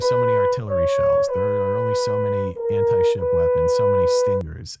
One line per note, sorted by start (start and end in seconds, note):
0.00 0.61 B4
0.67 1.28 C#5
1.28 2.54 B4
2.56 3.18 A#4
3.18 4.41 B4